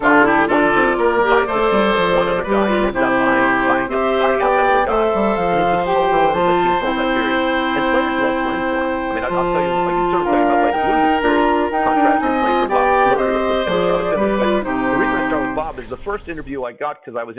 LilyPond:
<<
  \new Staff \with { instrumentName = "flute" } { \time 4/4 \tempo 4 = 123 a'4 d''2.~ | d''2 c''2 | e''4 g''4 e''4 f''4 | g''4 a''4 g''2~ |
g''2. a''4~ | a''4 f''4 g''4 ais''4 | g''4 gis''4 g''4 dis''4 | d''2 c''2 | }
  \new Staff \with { instrumentName = "oboe" } { \time 4/4 f'8 g'8 a'4 ais'4 c''4~ | c''4 b'4 g'2 | c''4 d''4 c''2~ | c''1~ |
c''1~ | c''4 ais'2.~ | ais'4 dis''4 d''4 c''4~ | c''4 b'4 g'2 | }
  \new Staff \with { instrumentName = "clarinet" } { \time 4/4 d'8 e'8 f'4. g'8 a'4~ | a'4 g'8 f'8 e'2 | g'2 a'2 | g'4 f'4 e'2~ |
e'2. f'4~ | f'2 dis'4 f'4 | dis'4. f'8 g'2 | gis'4 g'8 f'8 dis'2 | }
  \new Staff \with { instrumentName = "bassoon" } { \time 4/4 d4 d'8 c'8 ais4 a8 g8 | f4 g4 c2 | c'4 b4 a8 g8 f4~ | f8 e8 f4 c'2~ |
c'2. f4~ | f4 d'4 dis'4 d'4 | dis'8 d'8 c'4 b4 c'4 | f4 g4 c2 | }
>>